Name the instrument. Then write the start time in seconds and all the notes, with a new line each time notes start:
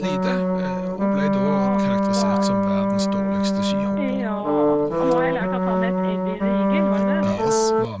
bassoon
0.00 F#3
0.97 G3
4.43 D3
4.89 E3
5.38 F#3
6.38 G3
7.36 A3